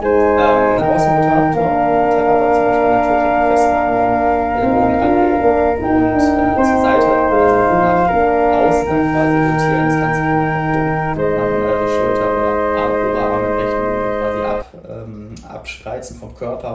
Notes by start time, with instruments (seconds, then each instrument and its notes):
0.00 tuba G#3, horn D#4, flute C5 G#5
0.78 tuba D#3, flute A#4 G5
1.52 tuba A#3, horn D4, flute F5
4.62 tuba C4, horn D#4
5.01 tuba D4, horn F4
5.37 tuba A#3, horn D4
5.78 horn D#4, tuba D#4, flute G5
6.13 tuba D4
6.56 tuba C4, flute C5
6.95 tuba A#3
7.29 tuba G#3, flute F5
7.70 tuba F3
8.08 tuba A#3, horn D4, flute A#4
8.86 tuba D#3, horn D#4, flute G5
11.15 tuba G#3, flute C5 D#5